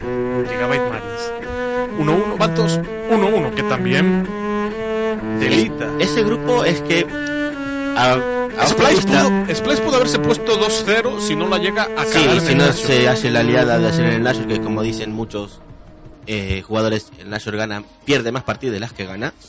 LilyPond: \new Staff \with { instrumentName = "cello" } { \time 4/4 \tempo 4 = 127 b,4 b4 ais4 b4 | gis4 e4 a4. gis8 | fis4 gis4 a4 a,4 | d2. d'4 |
cis'4 b4 a4 g4 | a4 d4 a4 gis4~ | gis4 a4 e4 a4 | d4 e4 a,2 | }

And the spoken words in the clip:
mundial. Gigabyte Marines. 1-1, van todos 1-1, que también telita. Es- ese grupo es que... A, Splice, pudo, Splice pudo haberse puesto 2-0 si no la llega a Sí, cagar en si el no se hace la aliada de hacer en el Nashor, que como dicen muchos eh, jugadores, el Nashor gana, pierde más partidas de las que gana.